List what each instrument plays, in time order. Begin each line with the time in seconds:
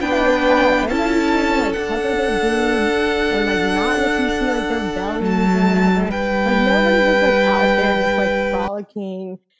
0.00 cello B3, viola D4, violin B4 G5
0.88 cello C#4, viola E4, violin A4 A5
1.72 viola D4, cello D4, violin F#5
5.20 cello F#3, violin A5
6.08 cello G3, violin B4 G5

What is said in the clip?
like that at all. Everybody's trying to like cover their boobs and like not let you see like their bellies or whatever. Like nobody's just like out there just like frolicking